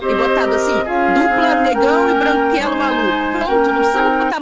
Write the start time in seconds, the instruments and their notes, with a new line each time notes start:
0.00 bassoon C4, clarinet G4, oboe C5, flute D#5
0.45 oboe A#4
0.84 bassoon C#4, clarinet F4, oboe G#4, flute F5
1.28 bassoon C4, clarinet D#4
1.71 bassoon A#3, clarinet C#4, oboe A#4, flute G5
2.58 bassoon G#3, clarinet D#4, oboe C5, flute G#5
3.46 bassoon A#3, clarinet C#4, oboe A#4, flute G5
3.92 bassoon C4, clarinet D#4